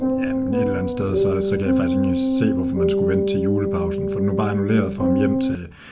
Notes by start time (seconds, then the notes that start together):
0.00 C4
0.51 B3
1.11 G3
1.65 C4
2.75 G3
4.98 C4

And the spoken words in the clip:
ja, et eller andet sted, så, så kan jeg faktisk ikke se, hvorfor man skulle vente til julepausen, for nu bare annulleret for ham hjem til,